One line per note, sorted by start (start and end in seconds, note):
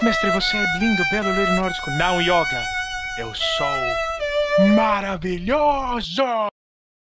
0.00 0.40 E5
0.40 0.79 F#5
0.79 1.20 G5
1.21 1.62 E5
1.63 3.37 F#5
3.40 4.19 E5
4.19 5.01 D5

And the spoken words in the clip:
mestre, você é lindo, belo, loiro nórdico. Não, yoga. Eu sou maravilhoso.